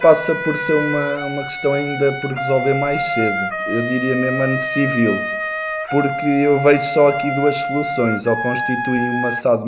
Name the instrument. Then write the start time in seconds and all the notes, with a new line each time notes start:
trumpet
0.00 B4
1.17 F#5
2.35 F5
3.50 D#5
5.87 F5
8.24 G#5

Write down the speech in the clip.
passa por ser uma, uma questão ainda por resolver mais cedo. Eu diria mesmo ano civil. Porque eu vejo só aqui duas soluções. Ou constituem uma SAD